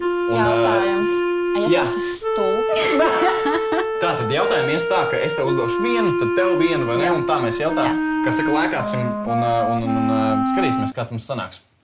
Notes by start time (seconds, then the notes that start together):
0.00 F4
2.21 A4
4.36 A#4
5.45 F4
7.65 D#4
8.73 G#3
9.25 A#3
9.83 C4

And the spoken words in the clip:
Un, uh, Jautājums. Ja jā. tas ir stulbs, Tā tad jautājums ies tā, ka es tev uzdošu vienu, tad tev vienu, vai ne? Jā. Un tā mēs jautājam, Jā. Kā saka, lēkāsim un, uh, un, un, un uh, skatīsimies, kā tas mums sanāks.